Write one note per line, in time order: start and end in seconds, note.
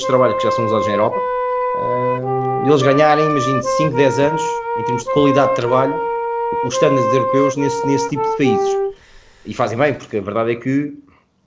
0.00 1.09 C5
1.09 2.19 B4
2.19 2.76 G4
2.79 3.62 D5
3.62 3.90 C5
3.90 5.03 A#4
5.05 5.61 C5
5.62 6.71 A#4
6.71 7.54 C5
7.54 8.11 A#4
8.13 8.39 A4
8.39 8.95 G4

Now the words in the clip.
de trabalho que já são usados na Europa, eles ganharem, imagine, 5, 10 anos, em termos de qualidade de trabalho, os estándares europeus nesse, nesse tipo de países. E fazem bem, porque a verdade é que